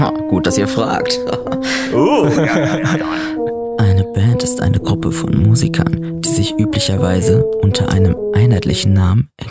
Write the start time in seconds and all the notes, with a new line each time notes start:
0.00 D#4
0.48 C4
0.96 B3
1.45 C4
1.92 D4
2.40 D#4
3.36 A#3
4.31 B3
4.81 E3
6.24 E4
6.46 D#4
6.70 C#4
6.96 B3
7.20 A3
7.70 B3
7.94 A3
8.05 B3
8.16 G#3
8.65 F#3